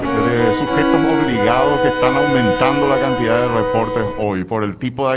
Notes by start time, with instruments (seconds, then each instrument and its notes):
0.00 double bass A#3, viola C#4, saxophone C#5, violin F#5
0.32 double bass B3, viola D#4, saxophone B4
0.65 double bass C#4, viola E4
1.02 saxophone A#4
1.31 double bass B3, viola D#4, saxophone B4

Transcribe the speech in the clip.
de sujetos obligados que están aumentando la cantidad de reportes hoy por el tipo de